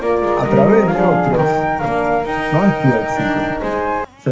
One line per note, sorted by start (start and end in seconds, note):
0.00 0.22 A#3
0.00 0.43 F4
0.00 0.92 A#4
0.00 0.43 D5
0.22 0.44 G#3
0.43 0.90 G3
0.43 0.65 A#3
0.43 0.87 D#5
0.69 0.90 C4
0.87 1.35 F3
0.87 1.35 D4
0.87 1.37 G#4
0.87 1.32 F5
1.36 1.83 D#3
1.36 1.80 D#4
1.36 3.61 A#4
1.36 1.79 G5
1.79 2.25 A#3
1.79 2.25 D4
1.79 2.24 F5
2.25 3.15 D#4
2.25 4.04 D#4
2.25 3.60 G5
3.15 3.60 D4
3.61 4.04 G#3
3.61 4.04 C5
3.61 4.04 G#5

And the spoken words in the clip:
a través de otros, no es tu éxito. ¿Se